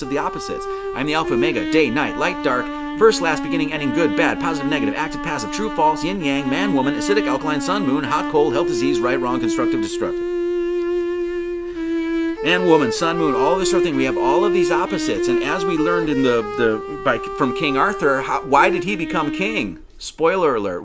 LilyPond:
\new Staff \with { instrumentName = "viola" } { \time 4/4 \tempo 4 = 97 g'2 f'8 dis'8 d'4~ | d'4 cis'4 d'4 cis'4 | d'2 cis'4 d'4 | cis'4 d'8 f'4. e'4 |
f'2. e'4 | a'4 g'4 f'8 e'16 f'4~ f'16 | dis'8 f'8 g'8 a'8 ais'8 gis'8 g'4~ | g'2 f'8 dis'4. | }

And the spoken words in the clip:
of the opposites. I'm the alpha omega, day, night, light, dark, first, last, beginning, ending, good, bad, positive, negative, active, passive, true, false, yin, yang, man, woman, acidic, alkaline, sun, moon, hot, cold, health, disease, right, wrong, constructive, destructive. Man, woman, sun, moon, all this sort of thing. We have all of these opposites, and as we learned in the the by from King Arthur, how, why did he become king? Spoiler alert: